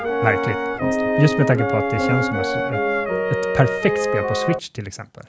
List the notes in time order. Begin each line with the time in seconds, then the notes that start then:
0.00 A#3 A#4 F#5
0.07 C#4
0.78 C4 D#4 G#4 D#5
1.56 C#4 F5
1.97 C4
2.31 A#3 C#5 F#5
2.71 G#3 F5
3.05 F#3 A#4 D#5
3.81 G#3 G#4 C5
4.22 F#4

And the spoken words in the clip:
Märkligt. Konstigt. Just med tanke på att det känns som ett, ett perfekt spel på Switch till exempel.